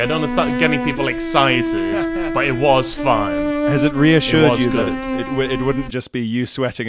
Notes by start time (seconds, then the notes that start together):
0.00 B3
0.97 E4
2.96 D4
3.93 C4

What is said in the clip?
I don't want to start getting people excited, but it was fun. Has it reassured was you that it, it w- it wouldn't just be you sweating